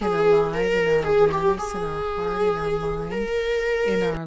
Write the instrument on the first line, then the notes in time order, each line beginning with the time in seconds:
viola
0.01 G#4
0.53 A#4
1.03 G#4
1.31 G4
1.58 G#4
3.11 A#4